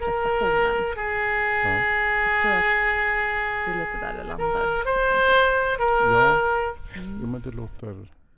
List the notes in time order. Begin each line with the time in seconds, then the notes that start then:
0.00 A#4
0.96 G#4
4.38 A#4
4.85 C5
5.79 A#4